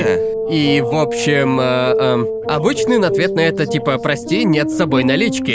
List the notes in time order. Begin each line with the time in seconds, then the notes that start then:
0.00 A3
0.64 A#3
1.84 A3
2.44 A#3
2.74 A3
3.07 G3
3.66 A#3
4.26 D#4
4.90 C4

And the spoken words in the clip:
Да. И, в общем, э, эм, обычный ответ на это типа «прости, нет с собой налички».